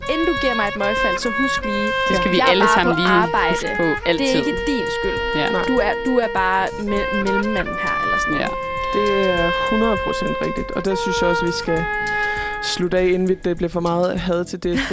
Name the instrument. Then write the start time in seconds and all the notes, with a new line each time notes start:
oboe
0.01 C#5
0.79 C5
1.21 C#5
1.61 C5
2.42 A#4
2.82 F4
3.21 A#4
3.62 G#4
4.01 A#4
6.86 C5
7.25 A#4
7.42 C5
7.65 D5
8.43 C5
10.89 A#4
11.66 G#4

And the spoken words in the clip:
inden du giver mig et møgfald, så husk lige, Det skal vi Jeg er alle bare sammen på lige arbejde. huske på altid. det er ikke din skyld. Ja. Nej. Du er, du er bare me- mellemmanden her, eller sådan noget. Ja. det er 100% rigtigt. Og der synes jeg også, vi skal slutte af, inden vi- det bliver for meget had til DSB.